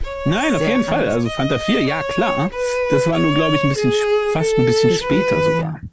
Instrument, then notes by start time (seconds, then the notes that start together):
violin
0.03 C#5
1.25 D#5
1.86 C#5
2.52 B4
3.12 C#5
3.75 G#4
4.39 A4
5.00 B4